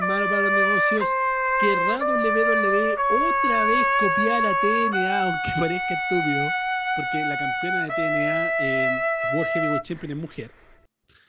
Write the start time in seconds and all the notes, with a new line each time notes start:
0.00 D5
1.00 C5
1.99 D5
2.97 C#5
4.92 F#5
7.88 E5